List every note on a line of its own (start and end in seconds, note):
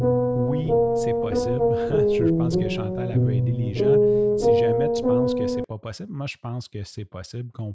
0.00 0.62 B3
0.68 1.30 A#3
1.31 1.58 B3
1.58 1.89 A#3
1.90 2.19 G#3
2.19 2.51 E3
2.52 3.13 F#3
3.13 3.75 B2
3.78 4.40 G#3
4.41 5.03 A#3
5.03 5.64 B3